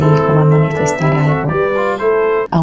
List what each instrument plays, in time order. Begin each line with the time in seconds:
0.00 tuba A3, trombone C4, horn E4, trumpet A4
0.49 horn A4, trumpet E5
0.74 tuba B3, trombone D4
0.98 tuba C4, trombone E4, horn G4
1.24 trombone F#4, horn A4
1.47 tuba G3, trombone G4, horn B4, trumpet D5
1.76 trombone F4
1.97 tuba A3, trombone E4, horn A4, trumpet C5